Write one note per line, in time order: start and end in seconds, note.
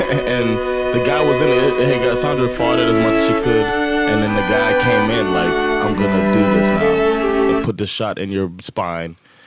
0.00 2.56 F#4
0.00 2.54 B4
0.00 2.58 D#5
0.07 2.59 B3
2.57 3.43 C#4
2.57 3.41 E4
2.57 4.26 A4
2.57 3.42 E5
3.43 6.80 D4
3.43 4.26 D4
3.43 4.26 F#5
4.26 5.10 B3
4.26 5.10 B4
4.26 5.09 G5
5.09 5.94 A3
5.09 5.95 F#4
5.09 5.93 F#5
5.96 6.80 G3
5.96 6.79 B4
5.96 7.65 E5
6.79 7.65 A3
6.79 7.64 C#4
6.79 7.20 A4
7.20 7.63 G4